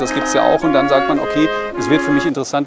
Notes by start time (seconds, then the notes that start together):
0.00 C4 D#4 D#5 G#5
0.59 C#4 F4 C#5 F5
0.88 F#4
1.15 G#3 G#4 C5 D#5
1.70 C#4 F4 G#4 C#5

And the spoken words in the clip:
das gibt es ja auch und dann sagt man, okay, es wird für mich interessant,